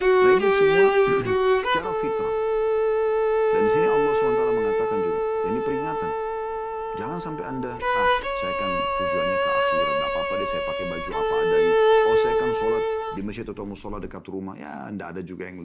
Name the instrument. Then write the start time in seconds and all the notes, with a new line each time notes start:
violin
0.00 F#4
0.40 G4
1.25 F#4
1.63 B4
1.83 A4
7.80 B4
8.22 C#5
11.12 A4